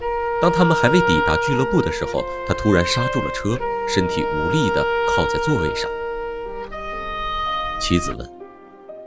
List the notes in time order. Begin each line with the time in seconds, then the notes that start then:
0.00 A#4
2.16 C5
3.59 A#4
6.70 D#5